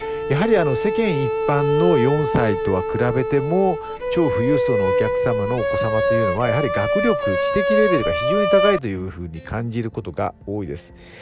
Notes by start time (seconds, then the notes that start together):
0.00 A4
4.00 B4
5.57 C#5
6.41 D5
7.21 C#5
8.00 D5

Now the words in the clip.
やはりあの世間一般の4歳とは比べても超富裕層のお客様のお子様というのはやはり学力知的レベルが非常に高いというふうに感じることが多いです。